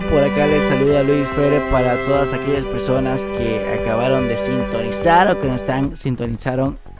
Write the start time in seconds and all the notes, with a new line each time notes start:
0.00 G3 G4 B4 D5
0.86 C4 C5 E5
1.75 C3
2.60 G3 B4 D5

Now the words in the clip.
Por acá les saluda Luis Ferre para todas aquellas personas que acabaron de sintonizar o que nos están sintonizaron